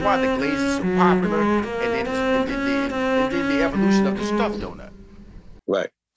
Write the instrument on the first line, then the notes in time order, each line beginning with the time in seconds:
cello
0.00 C4
0.40 C#4
0.82 F#3
1.23 G#3
1.63 A#3
2.05 C4
2.49 C#4
2.90 C4
3.31 C#4
3.73 G3
4.18 G#3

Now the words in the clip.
Why the glaze is so popular, and then the, and then the and then the evolution of the stuffed donut. Right.